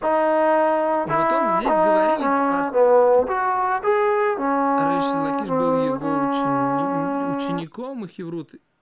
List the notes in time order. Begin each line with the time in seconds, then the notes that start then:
0.02 D#4
1.08 E4
1.68 D#4
2.19 C#4
2.72 B3
3.27 F#4
3.83 G#4
4.37 C#4
5.46 C4
6.00 C#4